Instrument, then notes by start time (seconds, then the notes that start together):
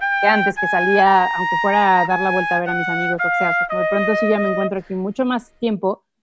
trumpet
0.00 G5
0.55 G#5
1.05 A#5
2.09 G#5
2.65 F#5
3.18 F5
3.69 D#5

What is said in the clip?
Que antes que salía, aunque fuera a dar la vuelta a ver a mis amigos, lo que sea, o sea, como de pronto sí ya me encuentro aquí mucho más tiempo,